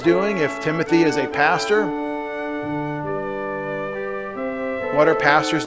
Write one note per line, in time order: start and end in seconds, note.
0.00 0.87 A3
0.00 0.87 C#4
0.00 3.04 A4
0.00 0.86 E5
0.86 1.30 D4
0.86 1.31 D4
0.86 1.30 F#5
1.31 1.74 C#4
1.31 1.74 E4
1.31 1.74 G5
1.74 2.61 D4
1.74 3.91 D4
1.74 3.05 F#5
2.62 3.02 D3
3.02 4.33 G3
3.02 4.35 B4
3.02 4.35 D5
3.93 4.80 G4
4.35 4.78 C4
4.35 5.65 C5
4.35 5.22 E5
4.80 5.01 B3
4.80 5.65 A4
5.01 5.23 A3
5.23 5.65 D#4
5.23 5.65 F#5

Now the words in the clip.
doing if Timothy is a pastor? What are pastors